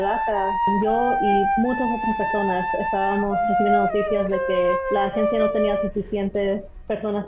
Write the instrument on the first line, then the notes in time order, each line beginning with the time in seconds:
flute
0.00 A5
0.32 A#5
0.84 G5
1.63 A5
3.29 F5
3.89 D#5
4.08 D5
4.31 C5
5.12 D5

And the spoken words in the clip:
DACA, yo y muchas otras personas estábamos recibiendo noticias de que la agencia no tenía suficientes personas